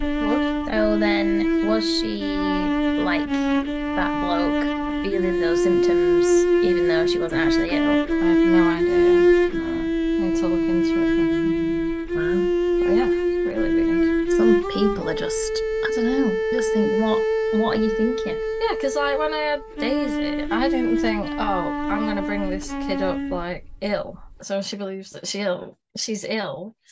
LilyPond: \new Staff \with { instrumentName = "viola" } { \time 4/4 \tempo 4 = 82 d'4 e'2 d'4~ | d'8 cis'8 d'2 f'4~ | f'2 e'8 d'8 e'4 | f'4 e'2.~ |
e'8 f'2 e'4 f'8 | g'8 a'2.~ a'8~ | a'2. d'4 | e'4 d'2 cis'4 | }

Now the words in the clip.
would. So then, was she like that bloke feeling those symptoms even though she wasn't actually ill? I have no idea. Mm. Need to look into it, but, Wow. but yeah, it's really weird. Some people are just, I don't know, just think, what what are you thinking? Yeah, because like when I had Daisy, I didn't think, oh, I'm gonna bring this kid up like ill. So she believes that she ill, she's ill,